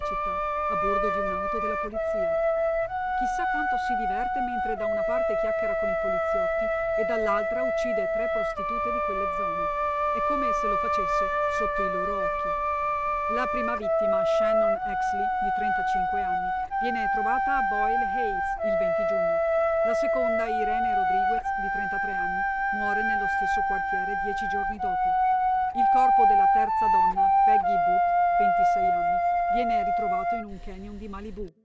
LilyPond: \new Staff \with { instrumentName = "flute" } { \time 4/4 \tempo 4 = 63 d''2 e''4 fis''4~ | fis''4 e''2.~ | e''4 d''2.~ | d''2~ d''8 e''4 fis''8~ |
fis''4. g''2 e''8~ | e''4. fis''4 g''4.~ | g''2 fis''4 g''4 | a''8 g''8 f''2. | }